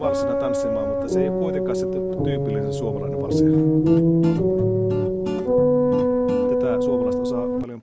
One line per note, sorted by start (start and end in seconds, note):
0.00 1.09 C#4
1.09 2.18 F#3
2.18 3.27 C#3
3.30 3.82 D#3
3.82 4.36 E3
4.37 5.45 F#3
5.45 7.63 B3